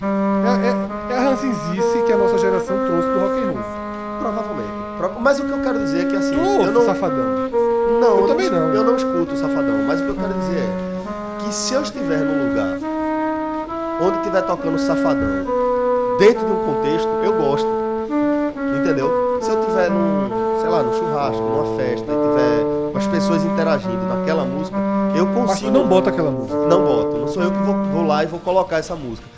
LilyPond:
\new Staff \with { instrumentName = "bassoon" } { \time 4/4 \tempo 4 = 68 g4 gis4 ais4 c'4 | gis2 cis'2 | c'8 ais4 c'4 cis'4 fis8~ | fis8 gis4 cis'4 dis'4 e'8~ |
e'8 cis'4 b4 a4.~ | a8 d'8 cis'8 b8 a8 g8 a4 | a,4 d4 g4 fis4 | g4 c4 d4 g4 | }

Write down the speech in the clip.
É, é, é a ranzinzice que a nossa geração trouxe do rock and roll. Provavelmente. Pro- Mas o que eu quero dizer é que assim. Tu não ouve eu não. Safadão. Não, Eu também não. Eu não escuto Safadão, mas o que eu quero dizer é que se eu estiver num lugar onde estiver tocando Safadão, dentro de um contexto, eu gosto. Entendeu? Se eu tiver num, sei lá, num churrasco, numa festa e tiver com as pessoas interagindo naquela música, eu consigo Mas tu não bota aquela música. Não boto, não sou eu que vou, vou lá e vou colocar essa música.